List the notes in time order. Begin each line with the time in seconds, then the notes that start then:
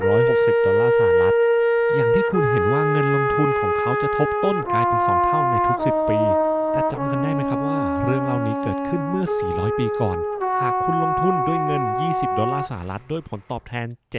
0.00 A#4
2.33 G#4
4.65 F4
5.78 D#4
6.96 C#4
9.25 G#4
10.40 F#4